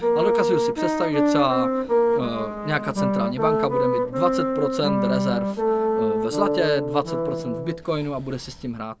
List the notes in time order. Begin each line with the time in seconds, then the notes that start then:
0.00 A#3
0.75 D#4
1.11 D4
1.47 C4
1.88 A#3
2.20 G#3
2.94 G3
3.36 A3
3.68 B3
4.11 C4
4.81 G3
5.56 A3
6.29 D3
7.03 E3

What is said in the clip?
Ale dokážu si představit, že třeba uh, nějaká centrální banka bude mít 20% rezerv ve zlatě, 20% v bitcoinu a bude si s tím hrát.